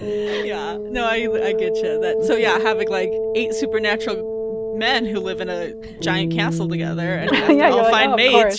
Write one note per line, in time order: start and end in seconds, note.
0.00 1.18 G#3
1.18 5.98 A3
5.99 7.19 E3
7.20 8.39 G#3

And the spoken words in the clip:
Yeah. No i i get you. That so yeah having like eight supernatural men who live in a giant castle together and have Yeah, to you're all like, find "Oh, mates.